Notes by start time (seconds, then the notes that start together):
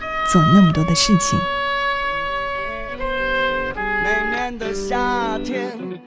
0.00 D#5
0.72 C#5
2.99 C5
3.75 G#4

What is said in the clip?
做那么多的事情。那年的夏天，